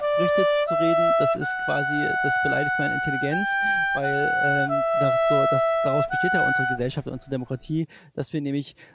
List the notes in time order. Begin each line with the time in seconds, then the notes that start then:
0.00 D5
0.66 E5
1.40 F#5
3.30 G5
4.01 F#5
4.68 E5
6.08 F#5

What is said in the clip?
berichtet, zu reden, das ist quasi, das beleidigt meine Intelligenz, weil ähm, das, so, das, daraus besteht ja unsere Gesellschaft, unsere Demokratie, dass wir nämlich